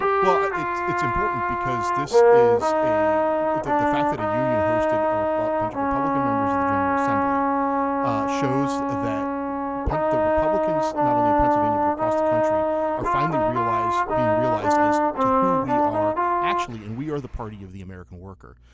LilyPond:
\new Staff \with { instrumentName = "trombone" } { \time 4/4 \tempo 4 = 115 g'4 f'2. | ais4 dis'2 d'4 | dis'2. cis'4~ | cis'1~ |
cis'2. dis'4~ | dis'4 d'2 dis'4~ | dis'4 f'8 dis'8 f'4 dis'4 | d'4 c'4 d'8 dis'8 f'4 | }